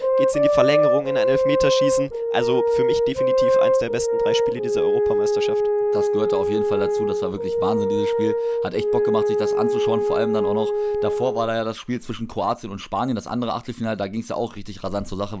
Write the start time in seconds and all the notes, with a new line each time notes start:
0.00 C5
0.33 D5
1.04 C5
2.11 A#4
3.15 C5
3.86 A#4
4.56 G#4
7.36 A#4
8.72 G#4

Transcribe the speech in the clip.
geht's in die Verlängerung, in ein Elfmeterschießen, also für mich definitiv eins der besten drei Spiele dieser Europameisterschaft. Das gehörte auf jeden Fall dazu, das war wirklich Wahnsinn, dieses Spiel, hat echt Bock gemacht, sich das anzuschauen, vor allem dann auch noch, davor war da ja das Spiel zwischen Kroatien und Spanien, das andere Achtelfinale, da ging's ja auch richtig rasant zur Sache,